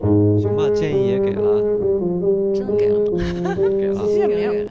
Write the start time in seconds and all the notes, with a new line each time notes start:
0.01 G#2
0.43 G#3
0.90 G3
1.35 G#3
1.80 G3
2.00 F3
2.21 G3
2.67 G#3
3.11 F3
3.56 G3
3.98 G#3